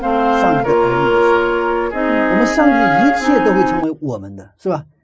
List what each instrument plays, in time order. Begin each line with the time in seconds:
0.00 bassoon A3, clarinet C4, oboe C5, flute F5
0.63 bassoon A#3, clarinet F4, oboe A#4, flute C#5
1.89 bassoon C4, clarinet D#4, oboe G#4, flute D#5
2.55 clarinet C#4, bassoon C#4, flute F5
3.19 bassoon C4, clarinet D#4, flute G#5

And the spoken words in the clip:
上帝的儿女的时候，嗯，我们上帝的一切都会成为我们的，是吧？